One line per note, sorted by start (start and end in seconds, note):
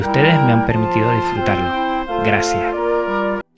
0.00 0.69 G3
0.00 0.71 E4
0.00 0.68 A#4
0.00 0.67 G5
0.67 1.38 F3
0.67 1.71 F4
0.67 2.75 C5
0.67 1.36 A5
1.36 2.07 C4
1.36 2.04 G5
1.71 2.05 E4
2.06 2.74 A3
2.06 3.41 F4
2.06 2.72 F5
2.72 3.06 A#3
2.72 3.41 A#4
2.72 3.40 D5
3.06 3.40 G3